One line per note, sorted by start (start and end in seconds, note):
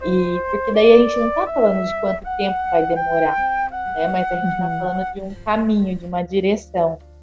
0.00 0.74 C5
0.74 1.46 D5
1.46 2.20 E5
2.24 2.95 F#5
2.95 3.69 G5
3.70 5.18 F#5